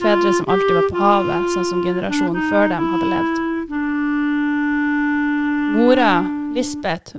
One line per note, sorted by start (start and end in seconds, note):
0.00 0.44 F4
0.45 0.91 G4
0.91 2.05 F4
2.06 2.29 D4
2.31 2.75 D#4
2.75 3.67 E4
3.67 6.85 D4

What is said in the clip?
fedre som alltid var på havet, sånn som generasjonen før dem hadde levd. Mora, Lisbeth,